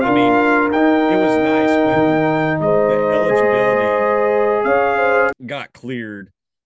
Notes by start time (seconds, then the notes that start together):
0.00 D4 F4 A#4 F5
0.71 D#4 G5
1.92 D#3
2.60 G#3 C5 D#5
3.28 G#4
4.63 C#4 C#5 F5
4.97 C5